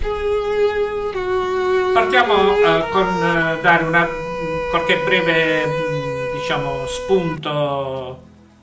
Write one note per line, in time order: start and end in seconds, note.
0.03 1.14 G#4
1.14 2.24 F#4
2.24 2.80 G#4
2.80 3.37 A#4
3.41 7.37 B4